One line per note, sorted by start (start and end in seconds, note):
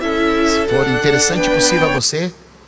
0.00 0.68 C#4
0.00 0.67 E4
0.00 1.35 A4
0.00 0.67 E5
0.69 1.36 D4
0.69 1.98 D4
0.69 1.35 F#5
1.35 1.98 B3
1.35 1.83 B4
1.35 1.98 G5
1.83 1.98 C#5